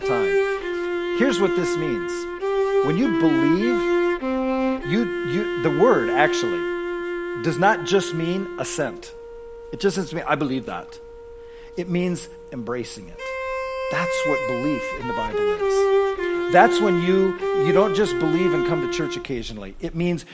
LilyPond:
\new Staff \with { instrumentName = "violin" } { \time 4/4 \tempo 4 = 100 g'4 f'2. | g'4 e'4 f'4 c'4 | f'1~ | f'2. ais'4~ |
ais'1~ | ais'2 c''2~ | c''4 ais'8 gis'8 g'4 f'4~ | f'4 g'4 f'2 | }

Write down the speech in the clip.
time. Here's what this means when you believe, you, you, the word actually does not just mean assent. It just doesn't mean, I believe that. It means embracing it. That's what belief in the Bible is. That's when you, you don't just believe and come to church occasionally. It means